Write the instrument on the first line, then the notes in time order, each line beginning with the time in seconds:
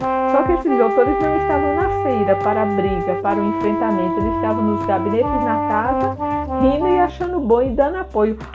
saxophone
0.00 C4
0.65 G4
3.23 E4
5.18 D4
5.82 C4
6.16 D4
6.45 C4
6.77 D4